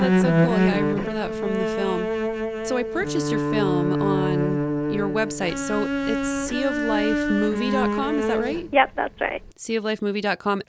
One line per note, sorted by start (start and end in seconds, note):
0.00 0.24 F#3
0.24 0.49 E3
0.49 0.72 F#3
0.72 0.97 D3
1.02 3.01 A3
3.01 5.49 D3
5.49 6.49 C#4
6.51 7.51 D4
7.52 8.02 G#3
8.02 8.52 A3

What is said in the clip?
that's so cool. Yeah, I remember that from the film. So I purchased your film on your website. So it's seaoflifemovie.com, is that right? Yep, that's right. seaoflifemovie.com.